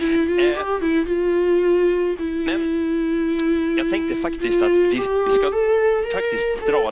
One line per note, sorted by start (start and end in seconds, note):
0.00 0.27 E4
0.27 0.54 F4
0.55 0.81 G4
0.81 1.05 E4
1.05 2.15 F4
2.19 4.39 E4
4.40 4.95 F4
4.97 5.52 G4
5.52 6.04 A4
6.04 6.59 A#4
6.61 6.87 A4